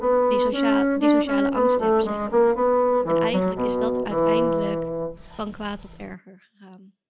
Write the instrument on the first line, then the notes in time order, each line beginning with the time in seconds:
bassoon
0.00 B3
0.52 C#4
0.99 D4
1.25 C#4
1.53 B3
1.79 A3
2.04 G#3
2.31 A#3
2.55 B3
3.04 E3
3.32 F#3
3.54 B2
4.09 E3